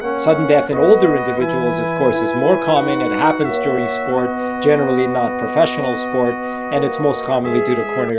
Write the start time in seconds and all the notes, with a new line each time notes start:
0.00 A#3 C#4 C#5 F#5
0.69 B3 F#4 B4 D#5
1.37 E3 E4 G#5
2.11 E4
2.76 D#4 F#4 F#5
3.44 A#3 C#5 E5
4.14 B3 B4 D#5
6.73 A#3
7.43 G#3 G#4 E5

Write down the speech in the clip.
Sudden death in older individuals, of course, is more common. It happens during sport, generally not professional sport, and it's most commonly due to coronary